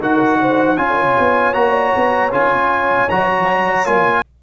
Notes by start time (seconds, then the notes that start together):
0.00 D#4 F#4 A#4 F#5
0.40 C5
0.77 C#4 F4 C#5 G#5
1.19 B3
1.53 A#3 F#4 A#5
1.96 B3
2.31 C#4 F4 G#5
3.09 F#3 F#4 A#5
3.85 A#3 F4 G#5